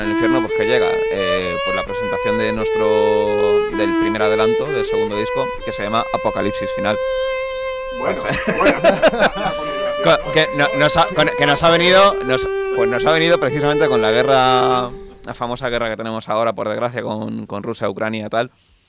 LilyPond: \new Staff \with { instrumentName = "violin" } { \time 4/4 \tempo 4 = 129 e'4 a'4. d''8 cis''4 | b'4. a'4. gis'4 | e'4 a'4 g'8 a'8 b'4 | c''1~ |
c''1 | d''2 c''2 | b'4 c''4 g'2~ | g'4 a'2 g'4 | }